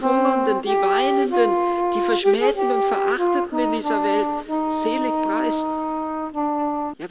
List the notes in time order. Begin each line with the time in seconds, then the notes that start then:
0.00 C4
0.64 G4
1.27 F4
2.21 G4
2.37 G#4
2.53 G4
3.15 F4
3.49 D#4
3.80 D4
4.44 D#4
6.31 D4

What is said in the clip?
Hungernden, die Weinenden, die Verschmähten und Verachteten in dieser Welt selig preist. Ja,